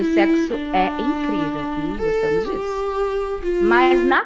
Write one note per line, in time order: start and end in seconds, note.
0.00 0.49 E4
0.52 1.98 D4
1.98 2.44 A4
2.44 3.42 G4
3.42 4.15 F4